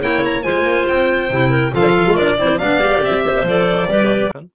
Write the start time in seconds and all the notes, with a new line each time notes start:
0.00 A#3 E4 C#5 G5
0.24 A#5
0.42 G#3 F4 C5 G#5
0.62 A#3
0.87 C4 G5
1.29 C3 E4
1.49 A#4
1.71 F3 F4 A4 F5
2.14 D4 A#4 D5
2.37 C4 E4 C5
2.58 B3 D4 D5 F5
2.80 G4
3.01 C4 E5
3.23 C5
3.42 F3 A4 D5
3.87 G3 G4 B4